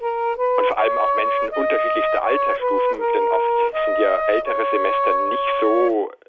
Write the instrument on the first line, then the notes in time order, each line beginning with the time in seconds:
saxophone
0.00 A#4
0.36 B4
0.75 C#5
1.51 D#5
2.21 C#5
2.59 B4
2.97 A#4
3.72 D#5
4.43 C#5